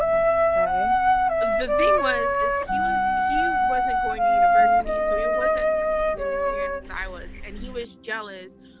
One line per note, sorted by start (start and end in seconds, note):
0.00 0.66 E5
0.66 1.28 F#5
1.28 1.62 E5
1.67 1.97 D5
1.97 2.64 C#5
2.66 4.16 F#5
4.16 4.83 F5
4.84 6.17 D#5
6.17 6.83 C#5